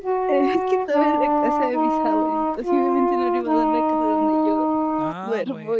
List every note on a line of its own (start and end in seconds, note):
0.00 0.86 F#4
0.89 1.70 D4
1.70 2.56 D#4
2.61 3.42 F4
3.42 5.13 D#4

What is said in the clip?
Eh, Es que estaba en la casa de mis abuelitos y obviamente no le iba a dar la casa donde yo. Ah, Duermo bueno.